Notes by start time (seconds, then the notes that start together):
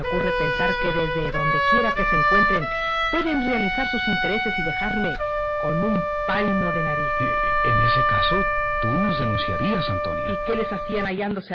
0.03 B4
1.32 C#5
1.95 D5
2.60 E5
3.25 F#5
5.18 D5